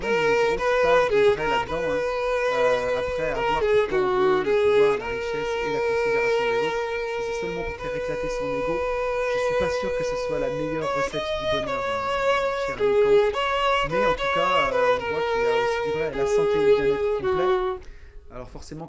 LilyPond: \new Staff \with { instrumentName = "violin" } { \time 4/4 \tempo 4 = 108 ais'4 b'4 gis'8 ais'8 b'4~ | b'2 ais'8 gis'8 fis'4 | gis'4 ais'2.~ | ais'2 b'2~ |
b'2.~ b'8 cis''8 | dis''4 cis''2 gis'4 | cis''4 b'8 cis''4 b'8 ais'4~ | ais'4 gis'2 fis'4 | }